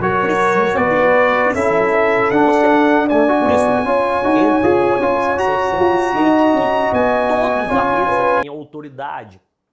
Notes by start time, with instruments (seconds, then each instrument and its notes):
0.00 tuba F#3, trombone F#4, horn A#4, trumpet C#5
0.76 tuba B3, horn B4, trumpet D5
1.54 tuba C#4, trombone E4, horn A4, trumpet E5
2.30 tuba D4, trombone D4, trumpet F#5
3.07 trombone A3, horn D5, trumpet G#5
3.28 trombone F#4
3.47 tuba B3
3.84 tuba C#4, trombone F4, horn C#5
4.23 tuba D#4, trombone F#4
4.62 tuba F4, trombone G#4
4.99 tuba C#4, trombone F4
5.36 tuba F#4, trombone F#4, trumpet A#5
5.79 tuba F4
6.15 tuba D#4, horn D#5
6.53 tuba C#4
6.92 tuba B3, trumpet G#5
7.68 tuba C#4, trombone F4, horn C#5
8.08 horn B4